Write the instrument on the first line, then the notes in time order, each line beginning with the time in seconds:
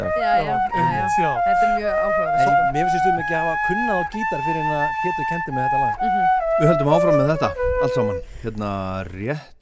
flute
0.00 D#5
0.19 F5
0.45 F#5
0.70 A#5
0.90 G#5
1.34 F5
1.81 D#5
2.25 F5
2.71 F#5
3.17 G#5
4.11 A5
5.49 G#5
5.97 F#5
6.40 E5
6.85 D5
7.32 C#5
7.55 B4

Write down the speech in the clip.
dag já, já, já, já. þetta er mjög áhugaverð ég, mér finnst þú ekki að hafa kunnað á gítar fyrir en að Pétur kendi mig þetta lag Mhm. Við höldum áfram með þetta, allt saman, hérna rétt